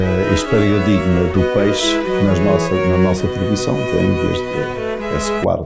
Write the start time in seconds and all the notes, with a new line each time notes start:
0.00 E4 G#4 B4 E5
0.22 D#4
0.44 C#4 C#5
0.70 B3
0.91 A#3 F#4
1.34 B3 B4 D#5
1.61 A#3
1.79 G#3 E4 E5
2.03 F#3 F#4 D#5
2.25 E3 G#4 C#5
2.73 F#3 F#4 A#4
3.16 B2 B4 D#5
4.53 B3
4.76 A3
4.98 G#3 G#4 E5